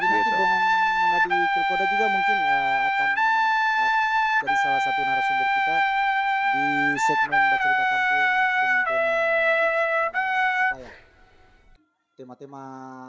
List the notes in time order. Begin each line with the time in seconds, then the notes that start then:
0.00 A5
1.29 G5
3.16 A5
4.46 G5
6.95 A5
7.31 G5
7.59 F#5
8.85 E5
10.13 F#5